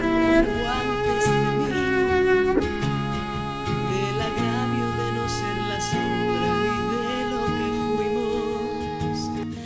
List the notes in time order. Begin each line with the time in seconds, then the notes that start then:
0.00 E4
0.43 G#4
1.70 F#4
2.59 G#4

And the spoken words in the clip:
con guantes de mimo. Del agravio de no ser la sombra ni de lo que fuimos.